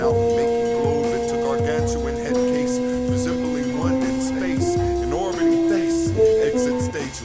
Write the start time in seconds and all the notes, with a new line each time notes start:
0.00 A#3
2.28 B3
3.83 C4
4.60 F4
5.36 E4
6.15 A3
6.53 B3